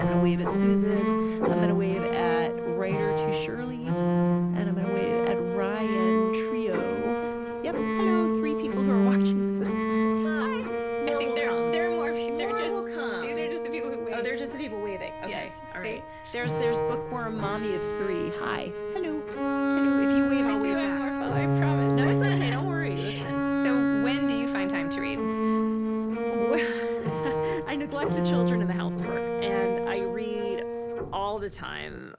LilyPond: \new Staff \with { instrumentName = "double bass" } { \time 4/4 \tempo 4 = 62 f8 g8 a8 f8 ais4 dis4 | f4 ais4 a4 ais4 | a4 g4 a4 ais4~ | ais2. dis'4~ |
dis'4 dis4 gis2 | cis'2 cis2 | cis'2 a4 ais4 | dis4 f4 ais2 | }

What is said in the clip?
I'm going to wave at Susan. I'm going to wave at writer to Shirley. And I'm going to wave at Ryan Trio. Yep. Hello, three people who are watching this. Hi. I More think will there, come. there are more people. They're More just, will come. These are just the people who wait. Oh, they're just the people waving. Okay. Yes, All see? right. There's there's bookworm mommy of three. Hi. Hello. Hello. If you wave, I'll wave. back. I do have more follow. I promise. no, it's okay. Don't worry. Listen. So when do you find time to read? Well, I neglect the children and the housework, and I read all the time.